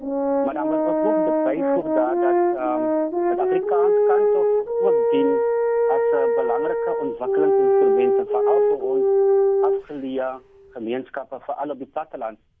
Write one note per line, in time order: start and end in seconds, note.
0.00 0.51 C#4
0.51 1.54 D#4
1.54 1.80 C#4
1.80 2.05 D#4
2.05 2.57 F4
2.60 3.11 D#4
3.11 3.37 F4
3.37 3.62 F#4
3.62 4.65 G#4
4.66 7.23 A#4
7.23 8.26 G4
8.26 8.78 G#4
8.79 9.82 G4